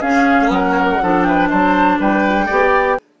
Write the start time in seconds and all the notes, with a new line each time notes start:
0.00 C#4 G#4 F5
0.49 F#3 A#4 F#5
1.02 F3 D4 A4
1.22 B4 G5
1.49 F#3 C5 A5
1.99 G3 B4 G5
2.46 B3 G4 D5